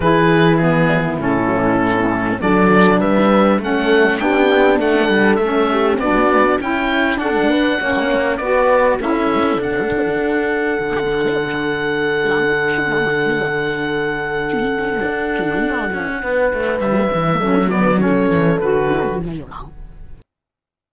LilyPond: <<
  \new Staff \with { instrumentName = "oboe" } { \time 4/4 \tempo 4 = 100 b'4 gis'4 a'2 | d''4 e''4 fis''4 g''4 | fis''4 e''4 d''4 g''4 | fis''2 d''4 e''4 |
fis''1~ | fis''1~ | fis''1 | e''4. d''8 cis''4 b'4 | }
  \new Staff \with { instrumentName = "horn" } { \time 4/4 gis'4 e'2. | a'4 b'4 a'4 g'4 | a'4. g'8 fis'4 e'4 | a'8 b'8 cis''4 b'4 a'4~ |
a'1~ | a'1~ | a'2. b'4~ | b'4 a'8 b'8 a'2 | }
  \new Staff \with { instrumentName = "saxophone" } { \time 4/4 e'4 b4 cis'2 | d'2 cis'4 d'4~ | d'4 cis'4 d'4 e'4 | d'4 cis'4 fis'4 e'4 |
d'1~ | d'1~ | d'1~ | d'4 cis'8 b8 cis'4 fis'4 | }
  \new Staff \with { instrumentName = "cello" } { \time 4/4 e2 a,2 | fis4 g4 a4 b4 | a8 g8 a4 b4 cis'4 | d'4 ais4 b4 cis'4 |
d'2 d2~ | d1~ | d4 d'4. cis'8 b8 a8 | g8 e8 fis4. e8 d4 | }
>>